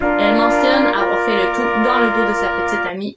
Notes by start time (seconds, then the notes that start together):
0.00 A#3 D4 F4 A#4
0.96 F4 A#4 D5